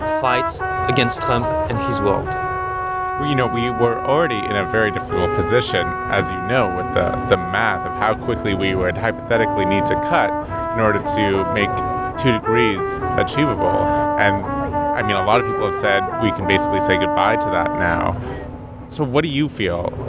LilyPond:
\new Staff \with { instrumentName = "trombone" } { \time 4/4 \tempo 4 = 106 dis'8 e'8 fis'4 e'8 dis'8 cis'4 | fis'1~ | fis'4 gis'4 fis'2~ | fis'2~ fis'8 e'4.~ |
e'8 d'2 e'4 d'8 | e'8 fis'4 e'8 a'8 g'8 fis'8 e'8 | d'4. cis'8 d'8 fis'8 g'4 | fis'8 e'8 d'2. | }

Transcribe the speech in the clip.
fights against Trump and his world you know, we were already in a very difficult position, as you know, with the, the math of how quickly we would hypothetically need to cut in order to make two degrees achievable. And I mean, a lot of people have said we can basically say goodbye to that now. So, what do you feel